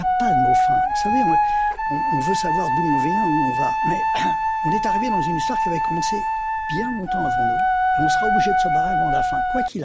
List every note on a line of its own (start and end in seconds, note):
0.00 0.85 F#5
0.85 1.74 G#5
1.76 7.04 A5
7.04 9.68 F#5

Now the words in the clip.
a pas de mots fins. Vous savez, on, veut savoir d'où on vient, où on va. Mais on est arrivé dans une histoire qui avait commencé bien longtemps avant nous. Et on sera obligé de se barrer avant la fin, quoi qu'il